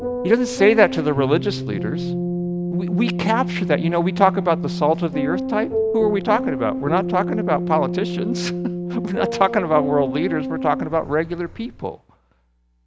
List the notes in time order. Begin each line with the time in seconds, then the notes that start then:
0.00 B3
0.56 C4
1.15 C3
1.71 F3
5.12 C4
5.70 A3
6.00 F3
6.26 C4
6.85 F3
9.14 A#3
9.71 C4